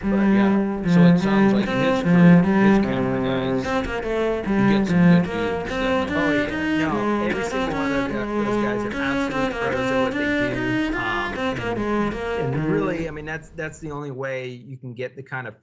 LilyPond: \new Staff \with { instrumentName = "cello" } { \time 4/4 \tempo 4 = 148 g2 f4 g4 | c'4 f4 g4 c4~ | c4 c'8 ais8 a4 g4 | f4 ais4 c'4 d'4 |
dis'4 gis4 ais8 c'8 cis'4 | gis2 cis'4 c'8 ais8 | c'4 d'4 dis'4 f'4 | c'8 ais8 gis4 ais4 dis4 | }